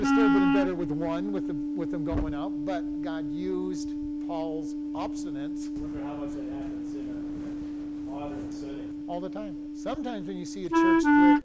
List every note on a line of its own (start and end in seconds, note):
0.00 0.67 C#4
0.67 10.67 D4
10.70 11.02 E4
11.02 11.38 D4